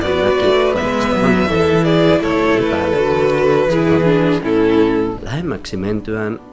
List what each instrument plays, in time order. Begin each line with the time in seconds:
0.00 cello B3, viola F#4, violin B4 D5
0.40 cello A3
0.75 cello G#3, viola B3, violin E5
1.14 cello F#3
1.46 cello E3, viola E4, violin A4
1.84 violin G#4 D5
2.19 cello A3, violin A4 C#5
2.59 violin B4
2.94 cello D3, viola F#4
3.66 cello E3, violin G#4
3.73 viola E4
4.04 viola D4
4.41 cello A2, viola C#4, violin E4 A4